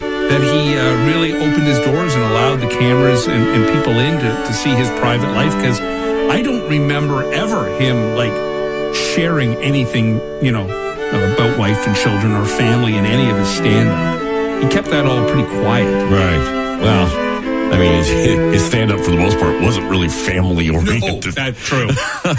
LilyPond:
<<
  \new Staff \with { instrumentName = "violin" } { \time 4/4 \tempo 4 = 93 d''4 e''4 fis''4 e''4 | d''4 e''4 fis''2 | e''4. d''2~ d''8~ | d''1~ |
d''8 e''8 fis''4 g''4 fis''4 | e''2. d''4 | b'4 e''4 d''4 c''4 | b'4 a'2. | }
  \new Staff \with { instrumentName = "violin" } { \time 4/4 a'2~ a'8 d''8 cis''4 | b'4 a'2 b'4~ | b'4 a'4 fis'2~ | fis'1~ |
fis'8 g'8 a'4 b'4 fis'4 | b'4 g'8 b'8 a'8 g'8 fis'4 | g'2 a'8 b'8 e'8 a'8~ | a'8 gis'8 e'2. | }
  \new Staff \with { instrumentName = "viola" } { \time 4/4 fis'4 e'4 d'8 a'4 g'8 | fis'4 e'4 d'2~ | d'4 cis'4 a2~ | a1~ |
a4 d'2.~ | d'4 cis'8 b8 cis'4 d'4~ | d'4 c'4. b8 c'8 d'8 | e'4 c'2. | }
  \new Staff \with { instrumentName = "cello" } { \time 4/4 d'4 cis'4 d'4 a4 | b4 cis'4 d'8 cis'8 b8 a8 | g4 a4 d2~ | d1~ |
d4 d'8 cis'8 b4 a4 | g4 e4 a4 d4 | g4 c'4 fis8 gis8 a4 | e4 a2. | }
>>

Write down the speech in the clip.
that he uh, really opened his doors and allowed the cameras and, and people in to, to see his private life because I don't remember ever him like sharing anything, you know, about wife and children or family in any of his stand up. He kept that all pretty quiet. Right. Well, I mean, his, his stand up for the most part wasn't really family oriented. No, that's true.